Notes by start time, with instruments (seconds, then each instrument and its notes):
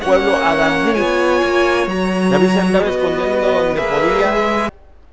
0.00 cello A#3, viola C#4, violin C#5 F#5
0.94 cello B3, viola F4, violin G#5
1.42 cello A#3
1.87 cello F#3, viola F#4, violin A#5
2.82 cello B3, violin B4 D#5
3.76 cello A#3, viola G#4, violin E5
4.24 cello G#3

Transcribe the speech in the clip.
pueblo a David. David se andaba escondiendo donde podía.